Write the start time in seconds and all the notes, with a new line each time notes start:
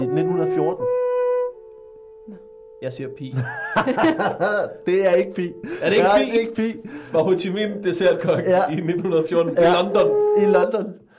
0.00 F#4
0.78 B4
1.53 A4
9.90 G#4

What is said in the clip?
1914. Jeg siger pi. det er ikke pi. Er det ikke Nej, pi? det er ikke pi. Var Ho Chi Minh dessertkok Ja. i 1914 Ja. i London? I London.